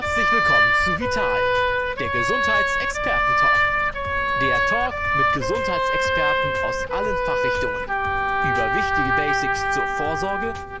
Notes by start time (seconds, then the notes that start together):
0.01 D5
1.00 B4
1.96 C#5
2.93 D5
3.93 C#5
4.90 D5
5.40 C5
6.89 B4
7.87 G4